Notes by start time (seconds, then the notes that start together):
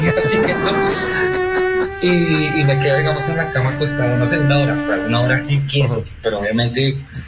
0.00 A4
0.46 G4
0.93 F#4
1.84 G4
3.66 D4